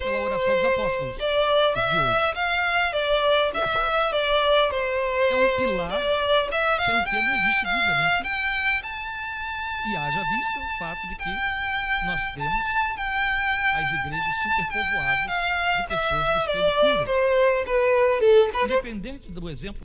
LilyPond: \new Staff \with { instrumentName = "violin" } { \time 4/4 \tempo 4 = 102 c''2 d''4 e''4 | f''4 d''4 e''4 d''4 | c''2 d''4 e''8 f''8 | g''4 f''4 g''4 a''4~ |
a''2. g''4~ | g''4 a''4 g''2 | a''4 g''4 f''4 e''4 | d''4 c''4 b'4 a'8 b'16 c''16 | }